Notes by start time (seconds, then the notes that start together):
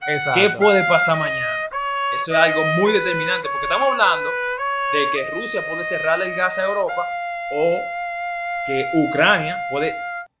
0.01 F#5
0.59 F5
1.12 D#5
1.71 C#5
2.30 D#5
2.85 B4
3.43 C#5
4.01 B4
4.58 C#5
5.14 D#5
6.87 F5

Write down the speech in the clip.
Exacto. ¿Qué puede pasar mañana? Eso es algo muy determinante porque estamos hablando de que Rusia puede cerrarle el gas a Europa o que Ucrania puede,